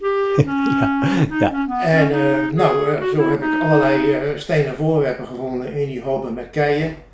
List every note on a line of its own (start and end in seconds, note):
0.00 0.42 G4
0.42 1.27 C#4
1.27 1.48 D#4
1.49 1.67 C#4
1.67 1.88 B3
1.91 2.10 C#4
2.10 2.52 D#4
2.53 2.96 G#4
2.98 3.15 F#4
3.15 3.36 E4
3.38 4.23 D#4